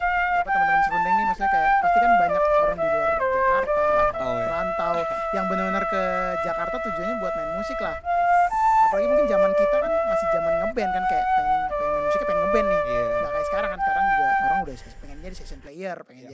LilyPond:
\new Staff \with { instrumentName = "flute" } { \time 4/4 \tempo 4 = 131 f''4 g''4 a''4 g''4 | f''4 d''4 e''4 c''4 | d''4 e''2.~ | e''1~ |
e''4. f''4 a''4 d''8~ | d''4. e''2 fis''8~ | fis''4. d''2~ d''8~ | d''2 g''2 | }